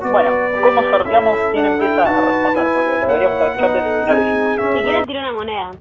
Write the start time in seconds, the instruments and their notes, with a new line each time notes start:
0.00 tuba B3, trombone F#4, horn B4, trumpet D5
0.55 trombone G4
1.04 tuba C#4, trombone E4, horn A4, trumpet E5
1.53 tuba D4, trombone D4, trumpet F#5
1.77 trombone E4, trumpet G5
2.03 tuba D#4, trombone F#4, horn B4, trumpet A5
2.55 tuba E4, trombone E4, trumpet G#5
3.07 tuba A#3, horn C#5, trumpet F#5
3.55 tuba B3, trombone D#4, horn B4
3.82 horn A4
4.05 tuba C4, horn G#4, trumpet G#5
4.57 trombone C#4, tuba C#4, trumpet E5
4.83 tuba B3, trombone D#4